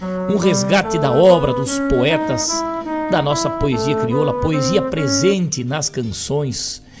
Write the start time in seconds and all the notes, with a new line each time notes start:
0.01 F#3
0.40 G3
0.82 A3
1.26 B3
1.65 C#4
2.08 D#4
2.47 E4
2.85 D#4
3.28 E4
3.71 A3
4.09 B3
4.51 C4
4.94 C#4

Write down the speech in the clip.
um resgate da obra dos poetas da nossa poesia crioula, poesia presente nas canções.